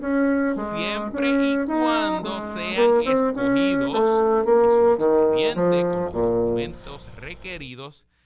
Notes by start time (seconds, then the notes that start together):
0.00 C#4
0.56 G#3
1.12 C#4
1.67 D#4
2.22 G#3
2.75 A#3
3.05 C4
3.35 C#4
3.92 A3
4.44 A#3
4.97 D#3
5.54 F3
6.12 A#2